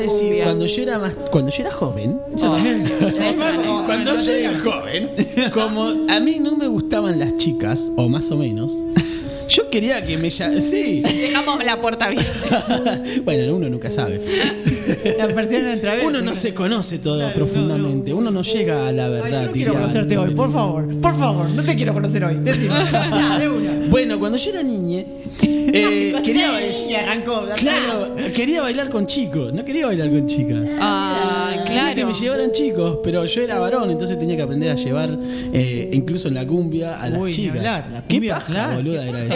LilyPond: \new Staff \with { instrumentName = "tuba" } { \time 4/4 \tempo 4 = 52 gis4 cis'4 dis'4 e'8 dis'8 | cis'4 dis'4 e'2 | cis'4 d'4 ais4 b8 a8 | gis4 a4 fis4 g4 |
a4 d2. | d'4 cis'4 d'4 ais4 | b4 cis'4 d'4 g4 | a4 ais4 b4 fis4 | }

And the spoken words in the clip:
decir, cumbia. cuando yo era más, cuando yo era joven, Yo también. cuando yo era joven, como a mí no me gustaban las chicas, o más o menos, yo quería que me lla- sí, Dejamos la puerta abierta. bueno, uno nunca sabe. La persiana entra Uno no se conoce todo Claro, profundamente, uno no llega a la Ay, verdad. yo no quiero conocerte hoy, por favor, por favor, no te quiero conocer hoy. Decime. Ya, de una. Bueno, cuando yo era niñe, eh, quería bailar. Claro, quería bailar con chicos, no quería bailar con chicas. Ah, Quería que claro. me llevaran chicos, pero yo era varón, entonces tenía que aprender a llevar, eh, incluso en la cumbia, a las Uy, chicas. hablar, la ¿Qué cumbia, paja, claro, boluda, qué era paja.